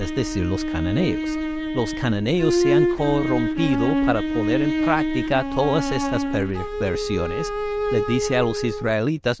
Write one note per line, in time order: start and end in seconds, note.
0.00 2.35 D#4
2.38 2.97 F4
2.98 3.56 D#4
3.56 4.14 C#4
4.14 5.32 D#4
5.32 6.51 C#4
6.55 8.91 G#4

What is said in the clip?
es decir, los cananeos. Los cananeos se han corrompido para poner en práctica todas estas perversiones. Les dice a los israelitas,